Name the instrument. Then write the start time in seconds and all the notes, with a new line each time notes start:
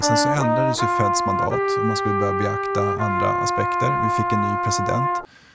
trombone
0.01 D4
0.40 D#4
0.77 F4
1.50 G4
2.98 F4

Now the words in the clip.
Sen så ändrades ju Feds mandat och man skulle börja beakta andra aspekter. Vi fick en ny president